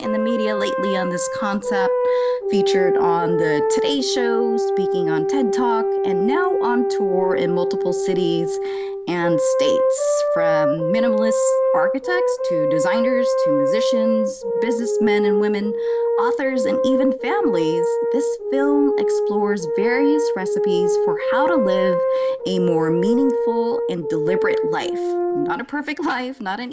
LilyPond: \new Staff \with { instrumentName = "horn" } { \time 4/4 \tempo 4 = 75 c''2 b'4 g'4 | a'4 g'2.~ | g'2.~ g'8 c''8~ | c''8 d''4 c''4. b'8 c''8~ |
c''2 ais'8 gis'4 ais'8~ | ais'8 c''4 ais'4. gis'4~ | gis'8 ais'4 gis'4 c''4. | ais'2 a'4 f'4 | }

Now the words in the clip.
in the media lately on this concept, featured on the Today Show, speaking on TED Talk, and now on tour in multiple cities and states from minimalist architects to designers to musicians, businessmen and women, authors, and even families. This film explores various recipes for how to live a more meaningful and deliberate life. Not a perfect life, not an